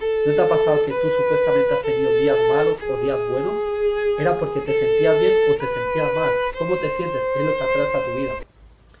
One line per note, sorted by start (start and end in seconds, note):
0.00 0.89 A4
0.89 1.83 B4
1.83 2.77 A4
2.80 4.66 G#4
4.66 5.59 A4
5.59 6.52 B4
6.53 8.41 C5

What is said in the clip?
¿No te ha pasado que tú supuestamente has tenido días malos o días buenos? Era porque te sentías bien o te sentías mal. ¿Cómo te sientes? Es lo que atraes a tu vida.